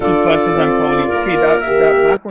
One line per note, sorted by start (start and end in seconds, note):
0.00 0.53 D4
0.00 1.63 F4
0.00 1.07 A4
0.00 1.60 D5
0.53 1.08 C4
1.07 2.17 A#3
1.07 2.17 A#4
1.60 2.14 E5
1.66 2.17 G4